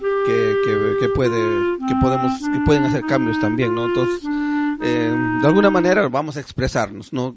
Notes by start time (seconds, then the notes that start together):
0.00 G4
1.21 F4
1.78 C4
2.38 D4
2.98 D#4
3.58 F4
4.21 D4
4.77 D#4